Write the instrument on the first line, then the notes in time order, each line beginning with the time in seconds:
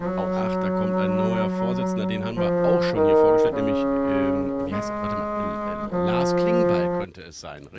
bassoon
0.00 F#3
2.35 F3
2.94 D#3
3.50 C#3
4.71 G#3
5.90 F3